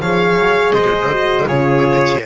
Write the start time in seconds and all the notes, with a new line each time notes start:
0.00 F3 G#4 C#5 F5
0.36 F#3
0.72 G#3 C5 D#5
1.11 F#4
1.46 C#3 F4 G#4 C#5